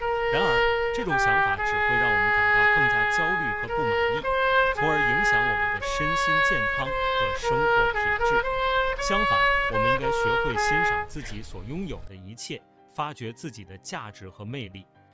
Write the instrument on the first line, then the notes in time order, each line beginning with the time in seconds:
oboe
0.00 A#4
1.09 G4
1.57 G#4
3.68 A#4
4.23 C5
4.75 G#4
5.80 C#5
6.85 C5
7.42 A#4
7.94 G#4
8.19 A#4
8.43 C5
8.97 C#5
9.72 C5
10.01 A#4
10.54 G#4